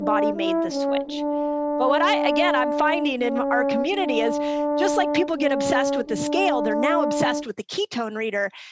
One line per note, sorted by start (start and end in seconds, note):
0.00 0.34 D4
0.34 0.69 E4
0.69 1.04 C#4
1.06 3.18 D4
3.18 3.89 C#4
3.90 5.32 D4
5.32 6.04 C#4
6.07 7.47 D4